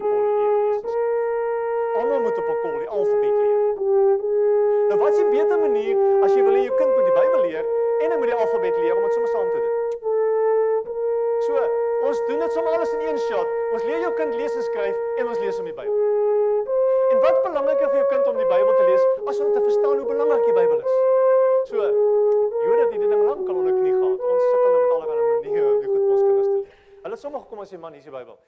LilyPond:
\new Staff \with { instrumentName = "horn" } { \time 4/4 \tempo 4 = 72 gis'4 ais'2~ ais'8 gis'8~ | gis'8 g'8 gis'2 g'4 | c''4 ais'2. | a'4 ais'2.~ |
ais'2. gis'4 | c''4 cis''4 c''4 gis'4 | ais'4 c''4 gis'4 ais'8 gis'8 | fis'4 b'4 ais'8 gis'8 g'4 | }